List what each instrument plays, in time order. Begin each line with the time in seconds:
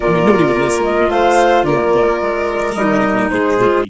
0.00 bassoon A#2, clarinet F4, violin A#4, flute D5
0.53 bassoon A#3
0.82 flute D#5
1.09 bassoon A3, violin C5, flute F5
1.64 bassoon A#3, violin A#4, flute D5
2.21 bassoon G#3
2.74 bassoon G3, clarinet D#4, flute D#5
3.30 bassoon G#3, violin G#4, flute C5
3.58 clarinet F4